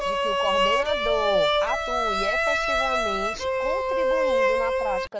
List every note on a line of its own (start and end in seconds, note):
0.00 0.85 C#5
0.85 1.67 D5
1.67 3.36 E5
3.38 5.07 C5